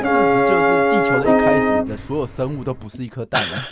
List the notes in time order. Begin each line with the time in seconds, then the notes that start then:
0.00 C#4 G#4 F5
1.24 C4 D#4 D#5